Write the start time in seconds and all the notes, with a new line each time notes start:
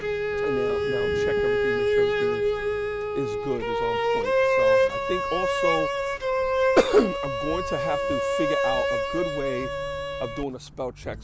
0.00 G#4
3.60 A#4
4.24 C5
4.89 C#5
6.20 C5
6.86 C#5